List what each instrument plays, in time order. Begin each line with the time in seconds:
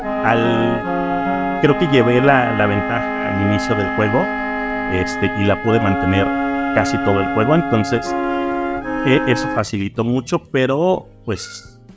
0.00 bassoon G#3, clarinet C4, oboe G#4, flute D#5
0.41 bassoon F#3
0.80 bassoon F3, clarinet C#4, flute F5
1.23 bassoon F#3
1.61 bassoon G#3, clarinet C4, flute D#5
5.61 bassoon C#3, clarinet C#4, flute F5
8.01 bassoon C#4, clarinet F4
8.80 bassoon C4, clarinet D#4, flute G#5